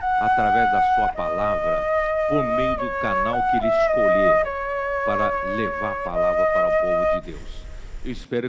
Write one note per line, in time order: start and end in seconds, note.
0.00 1.11 F#5
1.14 2.78 D#5
2.78 3.32 C#5
3.32 3.60 F#5
3.61 3.88 E5
3.88 4.43 D#5
4.44 6.10 C#5
6.12 7.23 D#5